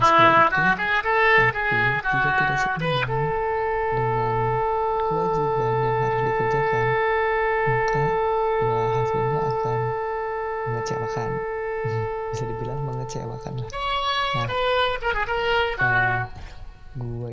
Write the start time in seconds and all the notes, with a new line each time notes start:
0.00 E4
0.50 F#4
0.77 G#4
1.03 A4
1.53 G#4
2.03 F#4
2.80 B4
3.08 A4
13.71 C#5
14.48 B4
15.01 A#4
15.13 G#4
15.27 A#4
15.77 F#4